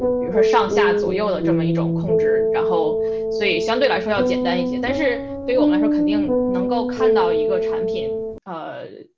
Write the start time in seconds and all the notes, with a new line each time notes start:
0.00 B3
0.33 A3
0.69 G#3
1.05 F#3
1.39 E3
2.06 A3
4.16 B3
4.87 C#4
5.56 D4
6.27 B3
6.97 A3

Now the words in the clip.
比如说上下左右的这么一种控制，然后所以相对来说要简单一些，但是对于我们来说，肯定能够看到一个产品呃